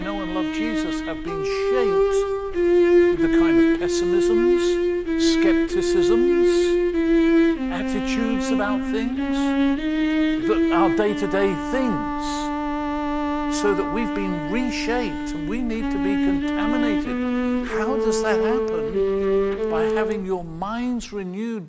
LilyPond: \new Staff \with { instrumentName = "viola" } { \time 4/4 \tempo 4 = 95 dis'2 g'2 | f'4 e'4 f'2 | e'4 f'2 e'4 | c'2~ c'8 cis'4 dis'8~ |
dis'8 e'4 d'2~ d'8~ | d'1~ | d'4 cis'4 d'4 b4 | a2 g4 a4 | }